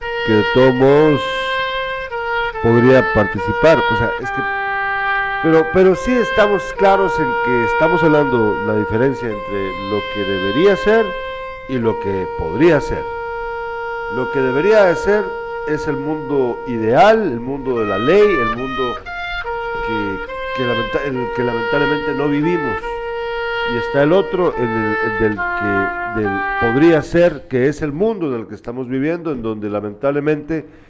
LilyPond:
\new Staff \with { instrumentName = "oboe" } { \time 4/4 \tempo 4 = 71 ais'4 c''4. ais'8 a'4 | ais'4 g'2 c''4 | ais'2. c''4~ | c''2 ais'2~ |
ais'1~ | ais'4 dis''8 d''8 dis''8 f''8 ais'4 | c''4 ais'4. a'8 ais'4~ | ais'4 a'4 f'4 g'4 | }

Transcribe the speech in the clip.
que de todos modos podría participar. O sea, es que pero, pero sí estamos claros en que estamos hablando la diferencia entre lo que debería ser y lo que podría ser. Lo que debería de ser es el mundo ideal, el mundo de la ley, el mundo que, el que lamentablemente no vivimos. Y está el otro en el, el del que del podría ser, que es el mundo en el que estamos viviendo, en donde lamentablemente